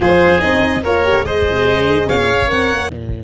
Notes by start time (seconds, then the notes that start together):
0.00 F3 F4 G#4 C5
0.39 C4 D#4 D#5
0.83 A#3 F4 A#4 C#5
1.03 G4
1.21 G#3 G#4 C5 D#5
2.08 C#4 C#5 F5
2.47 C4 A#4 F#5
2.72 A#3